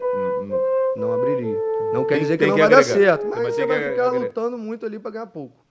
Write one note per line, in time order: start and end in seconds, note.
0.00 0.48 B4
0.49 0.97 C5
0.97 1.42 B4
1.42 2.38 A4
2.38 2.62 B4
2.64 2.88 C#5
2.88 3.12 F#4
3.12 3.35 G#4
3.35 3.83 A#4
3.85 4.30 B4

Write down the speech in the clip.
Nu- Nunca. Não abriria. Não quer Tem- dizer que não que vai dar agregar. certo, Tem- mas mas você vai ficar agregar. lutando muito ali para ganhar pouco.